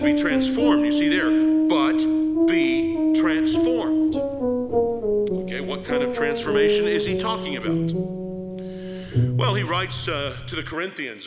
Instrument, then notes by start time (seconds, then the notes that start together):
tuba
0.00 D4
0.29 C4
0.58 D4
1.17 D#4
2.34 E4
2.93 D#4
3.53 E4
3.79 D#4
4.13 C#4
4.39 B3
4.72 A#3
5.01 G#3
5.28 F#3
5.88 B3
6.15 A#3
6.47 G#3
7.06 F#3
7.63 E3
7.92 F#3
9.14 B2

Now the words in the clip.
be transformed. You see there, but be transformed. Okay, what kind of transformation is he talking about? Well, he writes uh, to the Corinthians